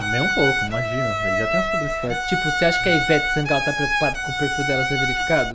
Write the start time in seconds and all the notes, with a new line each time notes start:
0.00 F#5
0.71 E5
2.09 F#5
3.45 G#5
4.14 F#5